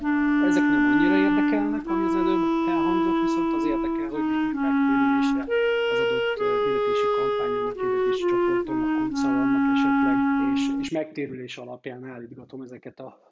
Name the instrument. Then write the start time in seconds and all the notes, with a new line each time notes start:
clarinet
0.00 D4
1.84 E4
4.10 D#4
4.52 C#4
5.47 A#4
6.36 G#4
7.75 F#4
8.18 F4
8.64 D#4
9.09 C#4